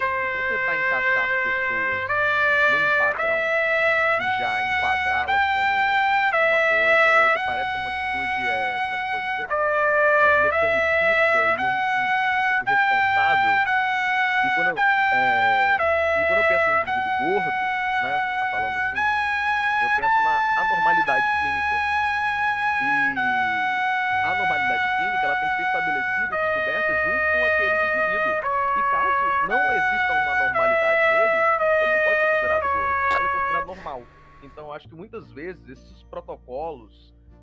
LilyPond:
\new Staff \with { instrumentName = "trumpet" } { \time 4/4 \tempo 4 = 57 c''2 d''4 e''4 | fis''4 g''4 e''4 fis''4~ | fis''4 d''4 e''4 fis''4 | g''4 fis''4 g''4 e''4 |
fis''2 gis''4 a''4 | gis''2 fis''2~ | fis''4 dis''2 cis''4 | fis''4 e''4 dis''4 cis''4 | }